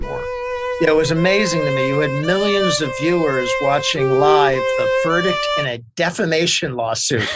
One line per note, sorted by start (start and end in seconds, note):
0.02 1.15 B4
1.15 2.23 C5
2.23 2.79 D5
2.82 3.95 C5
3.95 4.52 G4
4.52 5.09 C5
5.09 5.66 D5